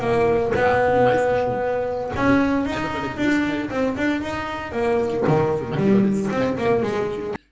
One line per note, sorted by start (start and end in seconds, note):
0.00 0.52 A#3
0.55 2.11 B3
2.16 2.65 C#4
2.65 3.17 D#4
3.17 3.69 D4
3.70 3.96 C4
3.97 4.21 D4
4.21 4.71 D#4
4.71 5.24 A#3
5.27 5.76 D#3
5.76 6.28 G3
6.30 6.56 C4
6.57 6.82 A#3
6.82 7.34 G#3